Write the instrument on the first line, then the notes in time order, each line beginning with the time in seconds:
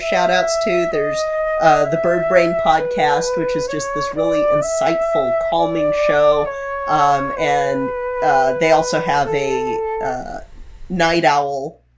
flute
0.00 E5
0.92 D#5
1.83 E5
2.77 B4
3.67 C#5
4.16 D5
4.61 E5
5.57 D5
6.45 C#5
7.36 B4
9.24 A4